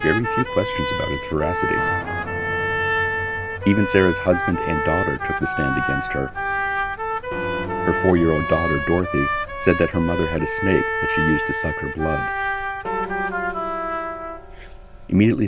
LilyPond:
\new Staff \with { instrumentName = "oboe" } { \time 4/4 \tempo 4 = 133 gis'8 a'8 b'2 a'4~ | a'8 gis'8 a'2. | b'4. g'8 a'4. g'8 | fis'2 g'4. a'8 |
b'4 a'4 cis''2 | d''4 cis''4 b'4 a'4~ | a'2~ a'8 g'4.~ | g'8 a'8 g'8 f'8 e'2 | }